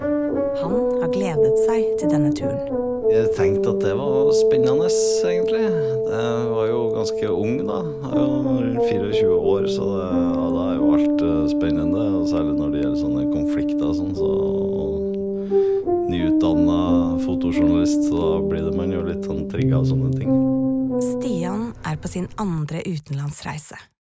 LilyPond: \new Staff \with { instrumentName = "tuba" } { \time 4/4 \tempo 4 = 89 d'8 cis'8 b4 a4 d'8 cis'8 | b8 a8 g4 a2~ | a1 | d'8 c'8 ais8 a8 g4 c'4 |
d'1~ | d'4 g2 g'8 f'8 | dis'8 d'8 c'4 d'4 g4~ | g4 c4 c'4 b4 | }